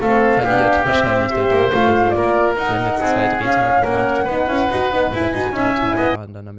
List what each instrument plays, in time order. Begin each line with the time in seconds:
0.00 double bass A3, horn C4, oboe A4, flute F5
0.44 double bass B3, horn D4, oboe G4
0.85 horn C4, double bass C4, flute E5
1.30 horn G4, oboe C5
1.50 double bass A#3
1.71 double bass A3, horn F4, flute F5
2.10 double bass A#3, flute D5
2.17 oboe A#4
2.55 horn D#4, double bass D#4, flute F#5
3.00 double bass C4, oboe G#4
3.40 double bass C#4, horn C#4, flute F5
3.82 double bass A#3, oboe A#4, flute F#5
4.24 double bass B3, horn D#4, oboe B4
4.47 double bass C#4, horn E4
4.70 double bass D#4, horn F#4
4.91 double bass B3, horn D#4
5.12 double bass E4, horn E4, flute G#5
5.33 double bass D#4, horn F#4
5.52 double bass C#4, horn D#4, oboe E5
5.77 horn E4
5.96 double bass B3, oboe D#5